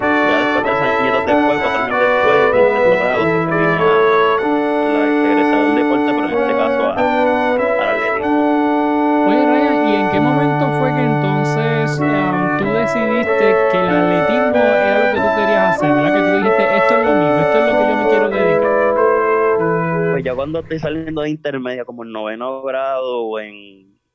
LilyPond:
<<
  \new Staff \with { instrumentName = "trumpet" } { \time 4/4 \tempo 4 = 95 d''4 e''4 fis''4 d''4 | e''4. d''8 cis''4 fis''4~ | fis''2. g''8 fis''8 | e''4 fis''2.~ |
fis''2. e''8 d''8 | e''2 fis''4 g''4 | a''4 fis''4 e''4 fis''4~ | fis''4 e''8 d''8 c''4 b'4 | }
  \new Staff \with { instrumentName = "horn" } { \time 4/4 a'2. b'4~ | b'4 a'8 gis'8 a'2~ | a'2 cis''4 b'4~ | b'8 a'2.~ a'8~ |
a'1~ | a'8 b'8 cis''4 d''2 | e''4 d''4 cis''4 d''4~ | d''8 cis''8 b'4. a'4 gis'8 | }
  \new Staff \with { instrumentName = "trombone" } { \time 4/4 fis'4 e'4 d'8 e'8 fis'4 | b4 e'2 d'4~ | d'2 cis'4 d'4 | e'4 d'2.~ |
d'2. fis'4 | e'4 a'2 b'4 | e'4 fis'8 g'8 a'2 | d'4 e'2. | }
  \new Staff \with { instrumentName = "tuba" } { \time 4/4 d'4 cis'4 d'8 cis'8 b8 a8 | gis8 fis8 e4 a4 d'4~ | d'2 ais4 b4 | cis'4 d'2. |
d2. d'4 | cis'4 a4 d'8 cis'8 b4 | cis'4 d'4 a4 d'8 cis'8 | b8 a8 gis4 a4 e4 | }
>>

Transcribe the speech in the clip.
Ya después, tres años después, cuatro años después, en sexto grado, fue que vine a regresar al deporte, pero en este caso a, al atletismo. Oye, Ryan, ¿y en qué momento fue que entonces um, tú decidiste que el atletismo era lo que tú querías hacer, ¿verdad? Que tú dijiste, esto es lo mío, esto es lo que yo me quiero dedicar. Pues ya cuando estoy saliendo de intermedia, como en noveno grado o en